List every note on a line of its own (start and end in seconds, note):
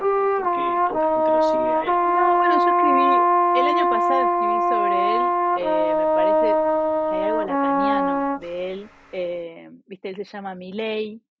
0.00 0.43 G4
0.43 0.90 F4
0.93 1.85 D#4
1.85 5.60 F4
5.60 7.47 D#4
7.47 8.40 C#4